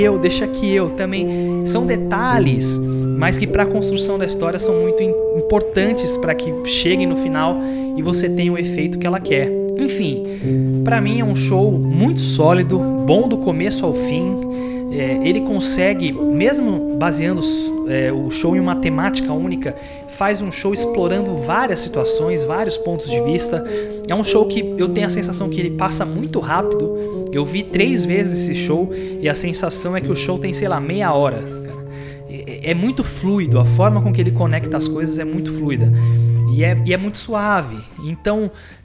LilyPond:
\new Staff \with { instrumentName = "tuba" } { \time 4/4 \tempo 4 = 52 c'4 f4 c4 g4 | a4 b4 c'4 f4 | g4 c2 c'4 | b4 c'4 d'4 dis'4 |
c'4 cis'4 ais4 a4 | ais8 gis8 g8 f8 dis4 gis8 fis8 | f4 fis4 cis2~ | cis4 ais,4 dis4 ais,4 | }